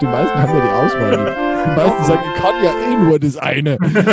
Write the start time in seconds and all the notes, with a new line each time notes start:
0.00 A3 A4 C5 F#5
0.44 B3 G4 D5 G5
0.89 C4 E5
1.16 C5
1.33 D4 F4 F5
1.57 B4
1.76 E4 G4 C5
1.83 G5
2.23 F4 A5
2.67 A3
2.90 E4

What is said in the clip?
Die meisten haben ja die Auswahl nicht. Die meisten sagen, ich kann ja eh nur das eine.